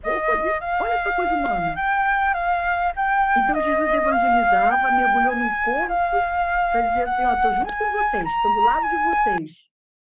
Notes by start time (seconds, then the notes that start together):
0.03 D#5
0.60 F5
1.75 G5
2.34 F5
2.96 G5
3.53 D#5
4.12 F5
4.70 G5
5.28 G#5
5.87 F5
7.05 F#5
7.63 G#5
8.24 A#5
8.82 G#5